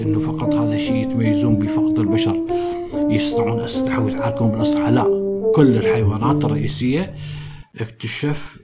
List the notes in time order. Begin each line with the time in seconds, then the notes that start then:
0.00 D#3
0.43 D4
0.86 C4
1.23 D4
1.65 D#4
2.06 E4
2.49 F4
2.93 D4
3.31 A#3
3.73 C4
4.15 C#4
4.58 D4
5.00 G3
5.41 A3
5.61 G3
5.80 A3
6.00 G2
6.21 D3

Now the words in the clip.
إنه فقط هذا الشيء يتميزون به فقط البشر يصنعون أسلحة ويتحركون بالأسلحة. لا كل الحيوانات الرئيسية اكتشف